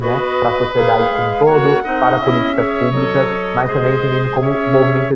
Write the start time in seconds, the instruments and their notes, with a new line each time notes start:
0.00 bassoon B3, clarinet F#4, oboe B4, flute D#5
0.73 bassoon A#3, clarinet G#4, flute F5
1.09 bassoon G#3
1.45 bassoon A#3, clarinet F#4, oboe C#5, flute F#5
1.83 bassoon C4, clarinet D#4, oboe D#5
2.20 bassoon C#4, clarinet E4, flute E5
2.54 clarinet G#4, oboe C#5
2.91 bassoon F#3, clarinet A4, flute D#5
3.66 bassoon G#3, clarinet G#4, oboe C5
4.38 bassoon C#4, oboe C#5, flute E5